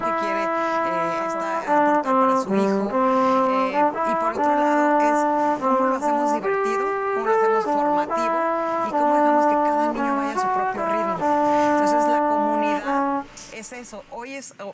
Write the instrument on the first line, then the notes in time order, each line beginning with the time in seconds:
trombone
0.00 E4
1.66 D4
2.04 C4
2.48 G3
2.90 C4
3.72 D4
3.94 E4
4.37 D4
5.59 C4
6.00 D4
6.42 G4
7.25 A4
7.65 D4
8.09 E4
8.91 D4
9.96 C#4
10.34 F#4
10.77 E4
11.19 D4
12.83 C#4